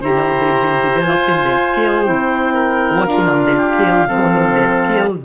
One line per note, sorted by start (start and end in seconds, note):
0.00 1.02 E4
0.00 1.02 G4
0.00 2.53 C5
0.00 1.01 A#5
1.01 2.02 F4
1.01 2.03 F4
1.01 2.03 G#5
2.02 3.06 C4
2.02 3.03 E4
2.02 3.04 G5
2.53 3.55 A#4
3.04 4.08 D4
3.04 4.07 F4
3.04 5.08 F5
3.56 4.07 G4
4.07 5.10 F3
4.07 5.08 C4
4.07 5.09 A4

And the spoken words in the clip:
you know, they've been developing their skills, working on their skills, honing their skills,